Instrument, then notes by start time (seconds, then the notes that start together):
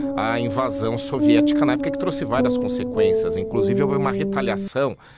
tuba
0.00 C#4
1.18 D4
1.76 C#4
2.35 B3
2.94 A3
3.51 G3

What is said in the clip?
à invasão soviética na época que trouxe várias consequências. Inclusive, houve uma retaliação